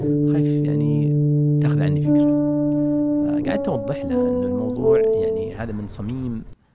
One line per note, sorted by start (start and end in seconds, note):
0.00 2.04 D3
2.04 3.42 D4
3.45 4.09 C#4
4.09 4.78 B3
4.81 5.50 A3